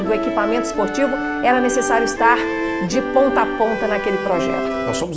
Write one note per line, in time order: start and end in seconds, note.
0.00 0.72 C#4
0.00 0.71 E4
0.00 1.46 A4
0.00 0.75 E5
0.72 1.44 D4
0.72 2.16 D4
0.72 1.45 F#5
1.45 2.17 B3
1.45 2.16 G4
1.45 2.16 G5
2.16 2.88 A3
2.16 2.87 E4
2.16 2.87 C5
2.16 2.88 A5
2.89 3.60 B3
2.89 3.62 D4
2.89 3.60 G4
2.89 4.31 G5
3.60 4.32 G3
3.60 5.03 G4
3.60 4.32 B4
4.31 5.03 C4
4.31 4.68 C5
4.31 5.02 E5
4.69 5.03 B4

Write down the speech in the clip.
do equipamento esportivo, era necessário estar de ponta a ponta naquele projeto? Nós somos